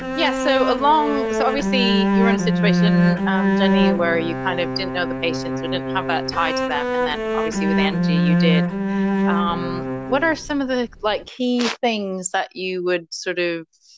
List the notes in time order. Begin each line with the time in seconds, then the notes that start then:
0.00 C4
0.78 A3
1.61 G3
2.38 F3
3.17 G3
3.95 C3
6.34 C4
6.71 B3
7.12 A3
7.54 G3
7.91 F3
8.69 G3
9.48 C3